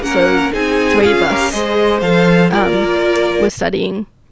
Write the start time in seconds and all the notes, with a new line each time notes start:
0.00 A#3 C#4 A#4 F#5
0.51 C4 D#4 G#4 G#5
1.02 C#4 F4 F5
1.27 G4 A#4
1.50 G#3 G#4 C5 D#5
2.00 F3 A4 F5
2.50 A#3 F4 A#4 D5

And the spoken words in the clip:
So three of us um, were studying